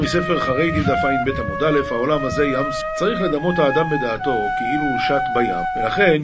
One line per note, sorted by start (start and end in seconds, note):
0.02 0.83 D#5
0.83 1.25 F5
1.26 2.09 C#5
2.09 3.34 D#5
3.35 4.17 G#5
4.17 6.15 F#5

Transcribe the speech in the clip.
מספר חריידי דף ע"ב עמוד א', העולם הזה ים, צריך לדמות האדם בדעתו כאילו הוא שט בים, ולכן